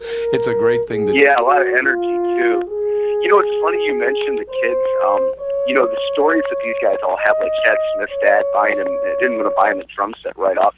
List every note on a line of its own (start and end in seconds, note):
0.00 0.88 A#4
0.88 1.33 G#4
1.37 1.80 F#4
1.80 2.67 F4
2.67 4.46 G#4
4.47 5.36 C5
5.37 7.15 C#5
7.15 8.05 D#5
8.08 9.85 C#5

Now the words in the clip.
It's a great thing to do. Yeah, a lot of energy too. You know, it's funny you mentioned the kids. Um, you know, the stories that these guys all have, like Chad Smith's dad buying him, didn't want to buy him a drum set right off.